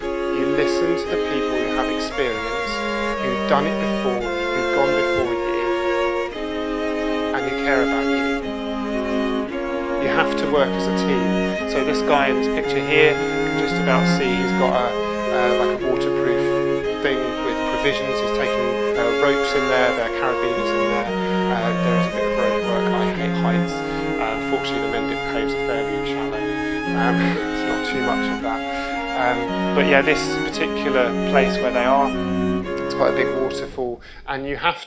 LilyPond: <<
  \new Staff \with { instrumentName = "violin" } { \time 4/4 \tempo 4 = 57 cis''4 dis''4 f''4 dis''4 | f''4 cis''4 dis''4 f''4 | dis''4 cis''4 dis''2 | f''2 dis''4 cis''4 |
dis''2 f''4 cis''4 | dis''2 f''2~ | f''4 gis''4 fis''4 f''4 | dis''8 f''16 fis''16 dis''2 cis''4 | }
  \new Staff \with { instrumentName = "violin" } { \time 4/4 gis'2 cis''2 | c''4 ais'4 gis'2~ | gis'8 fis'8 f'4 ais'4 gis'4~ | gis'4. ais'8 c''4 gis'4~ |
gis'8 ais'8 c''4 cis''4 f'4 | ais'8 cis''8 c''8 ais'8 gis'2~ | gis'2.~ gis'8 ais'8~ | ais'8 fis'8 gis'4. fis'8 f'4 | }
  \new Staff \with { instrumentName = "viola" } { \time 4/4 f'4 dis'4 ais'2 | f'2 dis'4 cis'4 | c'4 cis'2 c'4 | cis'2 gis'8 fis'8 f'4 |
dis'4 gis'2 ais'4~ | ais'4 gis'4 cis'2~ | cis'8 dis'16 cis'16 dis'8 cis'8 dis'8 c'8 cis'4~ | cis'2 c'4 gis4 | }
  \new Staff \with { instrumentName = "cello" } { \time 4/4 cis'4 c'4 ais8 gis8 g4 | a4 ais4 c'4 cis'4 | gis4 ais8 gis8 fis4 gis4 | cis8 dis8 f8 fis8 gis4 cis4 |
c'4 gis4 cis'8 c'8 ais8 gis8 | fis8 f8 gis8 fis8 f8 dis8 cis4~ | cis4. f8 c'8 gis8 cis'8 ais8 | fis8 dis8 gis8 fis8 gis8 fis,8 cis4 | }
>>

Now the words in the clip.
You listen to the people who have experience, who've done it before, who've gone before you, and who care about you. You have to work as a team. So this guy in this picture here, you can just about see he's got a uh, like a waterproof thing with provisions. He's taking there are ropes in there, there are carabiners in there. Uh, there is a bit of rope work. I hate heights. Uh, fortunately, the Mendip caves are fairly shallow. Um, it's not too much of that. Um, but yeah, this particular place where they are, it's quite a big waterfall, and you have